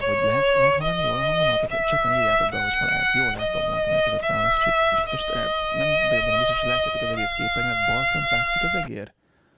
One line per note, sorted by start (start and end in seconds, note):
0.00 0.81 C#5
0.81 1.65 D#5
1.70 2.51 E5
2.51 3.36 F#5
3.38 4.22 D#5
4.22 5.06 E5
5.06 7.16 D#5
7.16 8.85 F5